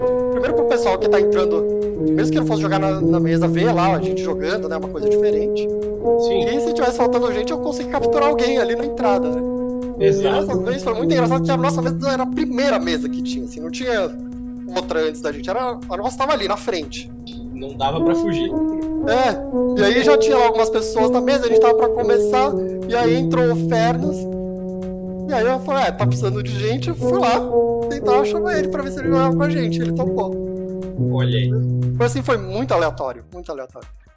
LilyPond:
\new Staff \with { instrumentName = "tuba" } { \time 4/4 \tempo 4 = 60 b8 ais8 gis4 dis4 e4 | fis4 gis4 ais4 b4 | ais4 b4 g8 fis8 e4 | b1~ |
b2 e'8 dis'8 cis'8 b8 | a4 b8 a8 gis8 fis8 e4 | fis2 b,4 b8 ais8 | gis8 fis8 e4 fis4 b,4 | }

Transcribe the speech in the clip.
primeiro pro pessoal que tá entrando, mesmo que não fosse jogar na, na mesa, ver lá a gente jogando, né, uma coisa diferente. Sim, E se tivesse faltando gente, eu consegui capturar alguém ali na entrada, né? E exato. dessa vez foi muito engraçado que a nossa mesa era a primeira mesa que tinha, assim, não tinha outra antes da gente. Era, a nossa tava ali na frente. Não dava pra fugir. É. E aí já tinha lá algumas pessoas na mesa, a gente tava pra começar, e aí entrou o Fernas. E aí eu falei, é, tá precisando de gente, eu fui lá tentar chamar ele pra ver se ele jogava com a gente. Ele topou. Olha aí. Foi assim, foi muito aleatório, muito aleatório.